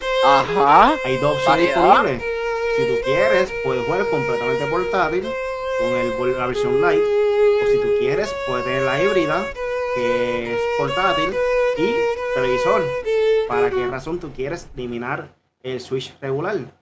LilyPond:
\new Staff \with { instrumentName = "violin" } { \time 4/4 \tempo 4 = 138 c''4 gis'8 ais'8 c''2~ | c''4 ais'2 c''4 | ais'1 | c''2. gis'4~ |
gis'2. cis''4~ | cis''2 b'2 | ais'4 cis''4 b'4 ais'4 | b'2 a'4 gis'8 fis'8 | }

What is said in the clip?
Ajá. Hay dos opciones disponibles. Si tú quieres, puedes jugar completamente portátil con la versión Lite. O si tú quieres, puedes tener la híbrida, que es portátil, y televisor. ¿Para qué razón tú quieres eliminar el Switch regular?